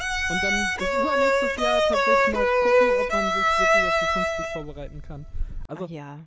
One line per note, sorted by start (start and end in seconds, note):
0.00 0.77 F#5
0.79 1.56 C#5
1.57 1.93 D#5
1.93 2.31 C#5
2.34 3.09 B4
3.09 4.63 E5